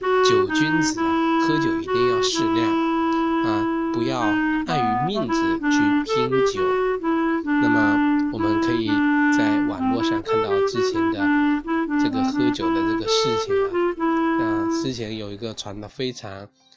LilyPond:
\new Staff \with { instrumentName = "clarinet" } { \time 4/4 \tempo 4 = 129 fis'4 dis'4 e'2 | fis'4 e'2.~ | e'4 dis'4 b4 a16 e'8. | d'4 a'8 g'8 fis'4 e'4 |
d'2 e'4 d'4~ | d'4 c'8 e'8 a'8 g'8 fis'8 e'8 | d'4 e'8 d'8 c'8 d'8 e'4 | a'4 g'8 f'8 e'2 | }